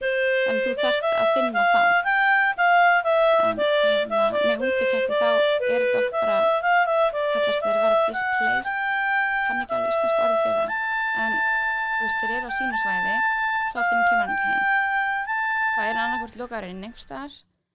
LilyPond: \new Staff \with { instrumentName = "clarinet" } { \time 4/4 \tempo 4 = 118 c''4. d''8 e''4 f''4 | g''4 f''4 e''4 d''4 | e''8 d''8 c''4 d''4 b'4 | e''4 f''8 e''8 d''4 e''4 |
fis''4 g''2 e''4~ | e''4 a''2.~ | a''8 g''8 a''2 f''4 | g''2 a''2 | }